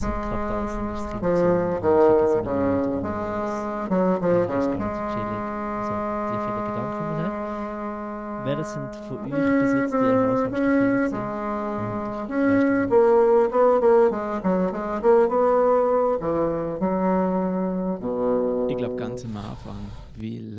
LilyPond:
\new Staff \with { instrumentName = "bassoon" } { \time 4/4 \tempo 4 = 100 gis2 f4 dis4 | cis4 gis4. fis8 f8 cis8 | gis1~ | gis2.~ gis8 cis'8~ |
cis'8 c'4 cis'4 gis4.~ | gis8 cis'4 ais4 b8 ais8 gis8 | fis8 gis8 ais8 b4. e4 | fis2 b,2 | }